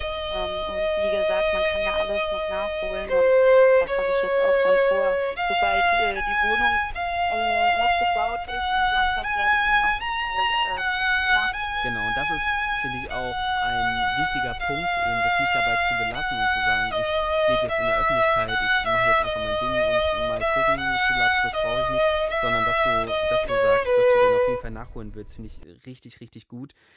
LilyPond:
\new Staff \with { instrumentName = "violin" } { \time 4/4 \tempo 4 = 78 dis''1 | c''4 cis''2 f''4 | gis''4 f''2 fis''4 | gis''4 ais''4 fis''4 gis''4~ |
gis''4 fis''2 f''4~ | f''4 fis''4 dis''4 e''4 | fis''8 e''8 dis''4. e''8 fis''4 | dis''4 e''4 dis''8 cis''8 b'4 | }